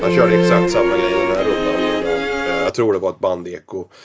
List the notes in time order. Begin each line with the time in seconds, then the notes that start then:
0.00 F3 F4 A4 C5
0.68 A#3 A#4 C#5
1.35 C4 D#4 G#4 D#5
2.02 C#4 F5